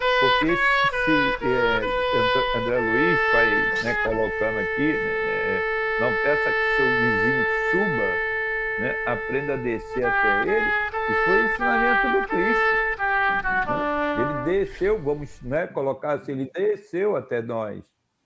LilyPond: \new Staff \with { instrumentName = "oboe" } { \time 4/4 \tempo 4 = 132 b'4 cis''4 b'4 ais'4 | b'2 a'2~ | a'8 gis'8 a'2.~ | a'1~ |
a'1~ | a'2 g'4 gis'4 | a'4. g'4. a'4~ | a'8 g'4 fis'8 d'2 | }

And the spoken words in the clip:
Porque se, se é, André Luiz vai né, colocando aqui, né, é, não peça que seu vizinho suba, né, aprenda a descer até ele, isso foi ensinamento do Cristo. Né? Ele desceu, vamos né, colocar assim, ele desceu até nós